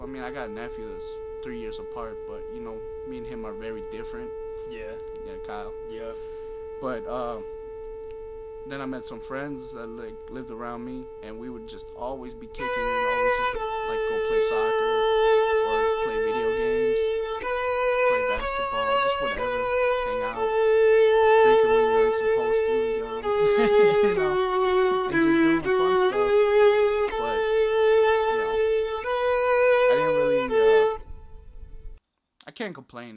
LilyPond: \new Staff \with { instrumentName = "violin" } { \time 4/4 \tempo 4 = 62 a'1~ | a'1~ | a'1~ | a'4 b'4 a'2~ |
a'2 b'4 cis''4 | b'4 a'2. | gis'4 fis'4 e'8 fis'8 gis'4 | a'2 b'4. a'8 | }